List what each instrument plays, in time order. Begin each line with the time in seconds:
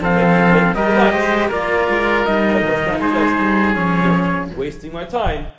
0.00 cello F3 C4, oboe A4, trumpet F5
0.74 cello G3 G4, oboe A#4, trumpet D#5
1.12 cello G#3, oboe C5
1.48 cello A#3 F4, oboe A#4, trumpet D5
1.89 cello G#3
2.24 cello G3 D#4, trumpet D#5
2.61 cello D#3
2.99 cello G#3, oboe G#4, trumpet C5
3.38 cello G3
3.74 cello F3 C#4, trumpet C#5